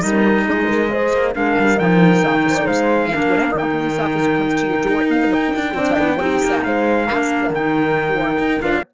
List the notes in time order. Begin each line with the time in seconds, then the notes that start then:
0.00 G3 D#4 A#4 D#5
0.45 G#3 G#4
0.69 A#4
0.90 G#4 C5
1.12 A#3
1.33 G#3 D4 A#4 F5
1.59 G3
1.79 F3 D#4 G5
2.22 D#3
2.48 C5
2.55 D5
2.65 G#3 C5 F5
3.10 A#3 D4 A#4
3.54 D#3 D#4 G5
4.88 D#4
5.10 F5
5.33 G5
5.55 D4
5.73 C4 D4 D5
5.98 B3
6.17 C4 D#4 G4
6.43 A#3
6.63 G#3 C5 F5
7.07 A#3 D4 A#4
7.49 D#3 D#4 G5
8.38 D#4
8.59 D4 F4 F5